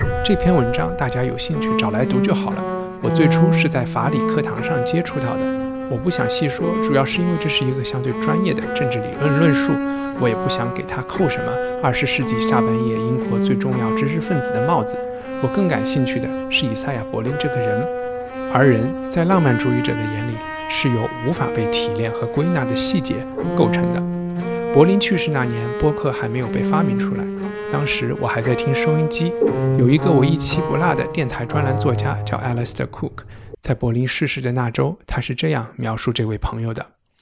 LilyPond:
\new Staff \with { instrumentName = "double bass" } { \time 4/4 \tempo 4 = 59 b4. a8 g8 fis8 e4 | a8 b8 c'4 b8 a8 gis4 | a8 b8 cis'4 fis4 b4 | a4 g8 a8 b4 c'4~ |
c'4 b4 c'4 d'4 | dis'4 ais4 c'4 f4 | ais4 gis4 g4 gis4 | ais4 c8 cis8 dis4 gis,4 | }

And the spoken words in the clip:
这篇文章大家有兴趣找来读就好了。我最初是在法理课堂上接触到的，我不想细说，主要是因为这是一个相对专业的政治理论论述，我也不想给他扣什么二十世纪下半叶英国最重要知识分子的帽子。我更感兴趣的是以赛亚·柏林这个人，而人在浪漫主义者的眼里是由无法被提炼和归纳的细节构成的。柏林去世那年，播客还没有被发明出来，当时我还在听收音机。有一个我一期不落的电台专栏作家叫 Alistair Cook，在柏林逝世的那周，他是这样描述这位朋友的：